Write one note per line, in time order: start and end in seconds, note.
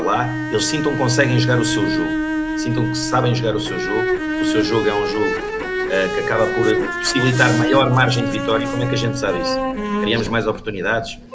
0.00 3.66 D#4
3.67 4.16 F#4
4.17 4.65 D#4
4.65 5.13 G#4
5.13 5.37 A4
5.39 5.48 G#4
5.48 5.61 A4
5.63 5.87 F#4
5.88 6.32 G#4
6.32 6.81 F#4
6.85 7.31 F4
7.31 7.80 D#4
7.80 9.27 C#4
9.28 9.74 C4
9.74 10.23 G#3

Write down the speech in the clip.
lá, eles sintam que conseguem jogar o seu jogo, sintam que sabem jogar o seu jogo, que o seu jogo é um jogo uh, que acaba por possibilitar maior margem de vitória. E como é que a gente sabe isso? Criamos mais oportunidades,